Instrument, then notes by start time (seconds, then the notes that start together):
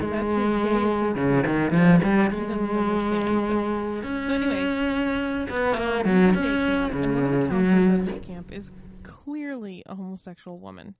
cello
0.00 G#3
1.15 C#3
1.46 D#3
1.71 F3
2.03 G3
2.30 G#3
4.03 C#4
5.49 B3
5.77 A#3
6.05 F#3
6.34 C#4
6.92 C#3
7.49 F#3